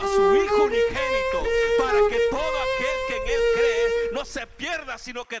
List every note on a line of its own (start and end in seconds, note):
0.00 0.46 G4
0.46 0.70 G#4
0.71 0.94 A#4
0.95 1.42 C5
1.44 1.87 A#4
1.87 2.11 G#4
2.12 2.36 A#4
2.37 3.27 C5
3.27 4.22 A#4